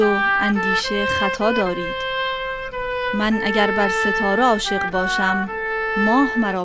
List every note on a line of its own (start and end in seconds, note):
0.00 0.54 G4
0.55 0.82 A4
0.83 1.38 C5
1.40 1.64 B4
1.64 2.71 C5
2.71 3.26 B4
3.30 4.64 A4
4.64 4.91 G4
4.92 5.46 F#4
5.46 6.56 A4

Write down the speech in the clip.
و اندیشه خطا دارید. من اگر بر ستاره عاشق باشم ماه مرا